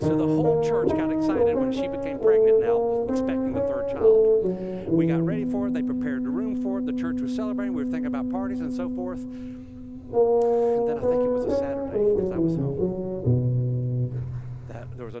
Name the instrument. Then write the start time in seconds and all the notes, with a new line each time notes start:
tuba
0.01 D#3
0.43 A#3
0.88 D#4
1.35 A#3
1.54 C4
1.75 C#4
2.22 A3
2.63 A#3
3.08 C4
3.53 C#4
4.00 A3
4.41 F#3
4.88 E3
5.29 B3
10.13 A#3
11.01 B3
11.48 C#4
11.92 G#3
12.15 F#3
12.34 E3
12.56 C#3
12.79 F#3
13.25 B2